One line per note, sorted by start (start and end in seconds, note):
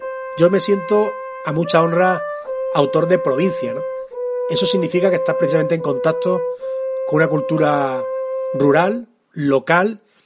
0.00 1.62 C5
1.62 2.44 D5
2.45 4.09 C5
4.11 4.91 B4
4.91 5.73 C5
5.76 6.59 B4
6.59 9.03 C5